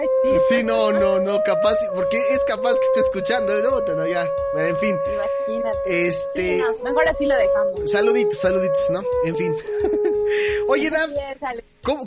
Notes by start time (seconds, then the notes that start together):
0.00 C5
0.63 C#5
1.26 D#5
1.89 C#5
2.54 C5
3.14 C#5
6.47 A4
6.79 B4
7.11 C#5
7.73 G#4
8.35 C#5
9.01 B4
9.30 A4
9.64 G#4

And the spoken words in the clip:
decir. Sí, no, no, no, capaz, porque es capaz que esté escuchando, no, no, ya, bueno, en fin. Imagínate. Este- Sí, no, mejor así lo dejamos. Saluditos, saluditos, ¿no? En fin. Oye, Ale. ¿cómo,